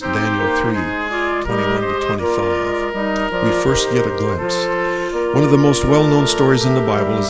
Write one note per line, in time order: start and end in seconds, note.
0.00 0.37 C4
0.00 1.09 D#4
0.00 0.73 G4
0.00 1.09 C5
0.37 0.73 A#3
0.73 1.46 G#3
0.73 1.44 G#4
1.09 1.46 F4
1.09 1.46 D5
1.44 1.83 G3
1.44 2.20 G4
1.44 1.80 A#4
1.44 2.18 D#5
1.81 2.19 G#3
1.81 2.17 C5
2.18 2.56 A#3
2.18 2.93 F4
2.18 4.37 A#4
2.18 2.91 D5
2.59 2.93 G#3
2.93 3.29 G3
2.93 3.30 D#4
2.93 3.29 D#5
3.29 3.66 F3
3.29 3.65 F4
3.29 3.66 D5
3.65 4.39 D#3
3.65 4.38 G4
3.65 5.11 C5
4.37 5.12 F3
4.37 6.57 F4
4.37 5.10 A4
5.11 5.85 A#3
5.11 7.29 A#4
5.11 6.58 D5
5.87 6.94 A3
6.57 7.29 G4
6.63 7.29 E5
6.94 7.29 G3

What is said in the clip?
Daniel 3 21 to 25. We first get a glimpse. One of the most well known stories in the Bible is